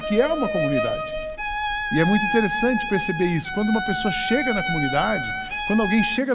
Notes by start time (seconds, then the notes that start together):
0.00 D#5
1.37 G#5
3.44 F#5
5.50 G#5